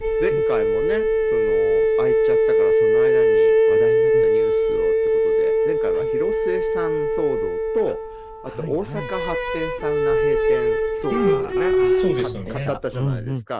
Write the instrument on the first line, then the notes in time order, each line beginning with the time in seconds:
viola
0.00 A4
8.95 B4
9.79 A4
11.03 G4
11.49 F#4